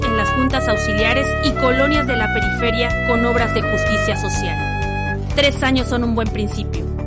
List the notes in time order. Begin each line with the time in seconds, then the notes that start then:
0.00 C#5
0.54 D#5
1.54 E5
2.07 F#5
2.58 E5
3.61 D#5
4.12 G#5